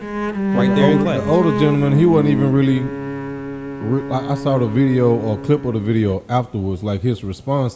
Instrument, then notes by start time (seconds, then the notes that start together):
cello
0.00 G#3
0.34 G3
1.07 G#3
1.80 G#2
2.53 C#3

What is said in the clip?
But right the there in older, class. The older gentleman, he wasn't even really. Re- I, I saw the video or clip of the video afterwards, like his response